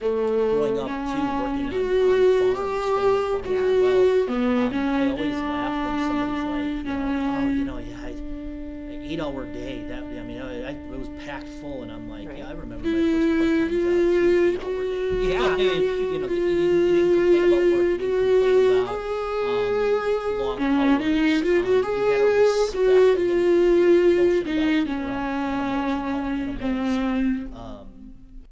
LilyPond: \new Staff \with { instrumentName = "viola" } { \time 4/4 \tempo 4 = 70 a4 cis'4 fis'4 g'4 | fis'4 b8 cis'8 d'2 | cis'4 d'2.~ | d'2. e'4 |
f'4 fis'2 f'4~ | f'4 fis'4 gis'2 | cis'8 dis'8 f'16 fis'16 gis'4 fis'8 f'4~ | f'8 dis'8 cis'2 c'4 | }